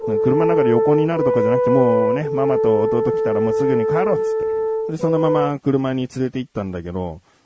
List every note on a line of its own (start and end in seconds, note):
0.00 1.10 A4
1.10 2.20 B4
2.21 4.96 A4
4.99 5.50 B4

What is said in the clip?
車の中で横になるとかじゃなくて、もうね、ママと弟来たらもうすぐに帰ろう、つって。で、そのまま車に連れて行ったんだけど、